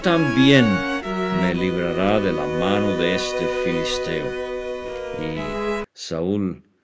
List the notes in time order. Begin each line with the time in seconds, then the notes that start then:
0.00 C#4 E4 C#5 G#5
0.52 A#3 C#4 F#5
1.02 F#3 F#4 A#4 E5
1.54 B3 B4 D#5
4.88 A#3
5.35 G#3 G#4 E5